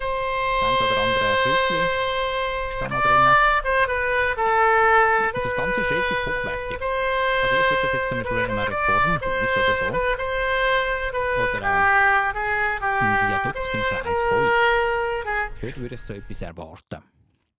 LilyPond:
\new Staff \with { instrumentName = "oboe" } { \time 4/4 \tempo 4 = 124 c''1~ | c''2 d''4. c''8 | b'4 a'2 b'4~ | b'2 c''2~ |
c''4 b'8 c''8 d''4 c''4~ | c''8 b'8 c''2 b'4 | g'4. gis'4 g'4. | c''4 ais'2~ ais'8 gis'8 | }